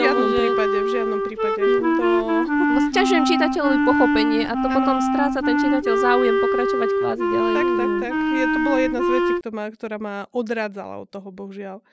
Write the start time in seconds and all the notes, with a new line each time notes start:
0.00 G4
1.36 A4
1.59 G4
1.81 E4
1.99 F4
2.24 E4
2.46 D4
2.90 C4
3.59 D4
4.50 C4
5.39 D4
5.82 G4
7.16 F4
8.06 D#4
8.96 F4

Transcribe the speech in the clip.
V žiadnom že... prípade, v žiadnom prípade. Mm. To... Sťažujem čitateľovi pochopenie a to ano. potom stráca ten čitateľ záujem pokračovať kvázi ďalej. Tak, tak, tak. Je, to bolo jedna z vecí, ktorá ma, ktorá ma odrádzala od toho, bohužiaľ.